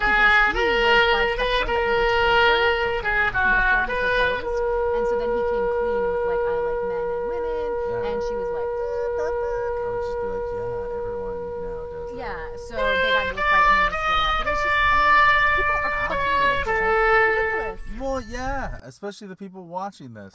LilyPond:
\new Staff \with { instrumentName = "oboe" } { \time 4/4 \tempo 4 = 108 gis'4 ais'4. b'8 ais'4~ | ais'4. gis'8 fis'4 b'4 | ais'1~ | ais'1~ |
ais'1~ | ais'2. c''4 | d''4 dis''4 d''2~ | d''4 cis''4 a'2 | }